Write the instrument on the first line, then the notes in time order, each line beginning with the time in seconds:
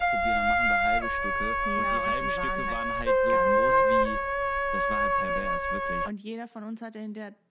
flute
0.00 F5
1.01 C#5
3.05 C5
4.04 C#5